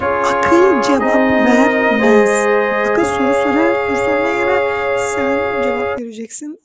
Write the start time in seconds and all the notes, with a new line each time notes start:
0.00 C#4 F4 G#4 C#5
0.99 C4 D#4 D#5
1.49 A#4
1.98 G#3 G#4 C5
2.98 C#4 C#5 F5